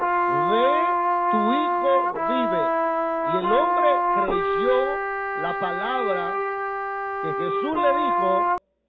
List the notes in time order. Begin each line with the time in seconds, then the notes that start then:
0.00 F4
2.15 E4
3.42 F4
4.30 G4
7.75 F4